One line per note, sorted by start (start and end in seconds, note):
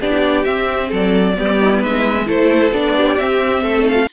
0.00 0.45 B3
0.00 0.45 D4
0.00 0.88 G4
0.00 0.44 D5
0.44 1.35 C4
0.44 0.91 C4
0.44 0.89 E5
0.88 1.37 F#3
0.88 1.33 A4
0.88 1.83 D5
1.36 1.84 G3
1.36 2.26 B3
1.36 1.79 G4
1.79 2.28 G#3
1.79 2.24 B4
1.79 2.28 E5
2.26 2.71 A3
2.26 2.71 E4
2.26 2.95 A4
2.26 2.73 C5
2.71 3.16 B3
2.71 3.18 D4
2.71 3.17 D5
2.97 3.63 G4
3.17 3.63 C4
3.17 4.07 C4
3.17 3.86 E5
3.63 4.07 A3
3.63 4.07 A4
3.88 4.07 F5